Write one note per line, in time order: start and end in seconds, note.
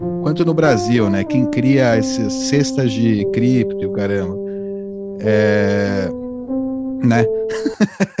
0.00 0.62 F3
0.64 0.96 F4
0.97 1.25 E4
1.25 1.89 D4
1.90 3.17 C4
3.18 5.22 G3
5.22 5.84 A3
5.84 6.47 B3
6.47 7.11 C4
7.14 7.74 A3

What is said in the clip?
quanto no Brasil, né? Quem cria essas cestas de cripto e o caramba. É, né?